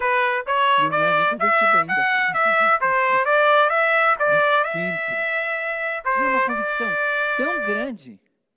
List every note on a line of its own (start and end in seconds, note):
0.00 0.45 B4
0.46 0.90 C#5
0.90 1.37 D5
1.39 1.86 E5
1.87 2.33 F#5
2.33 2.79 E5
2.80 3.25 C5
3.25 3.69 D5
3.69 4.16 E5
4.19 4.63 D5
4.63 6.03 E5
6.05 6.48 C5
6.48 7.88 D5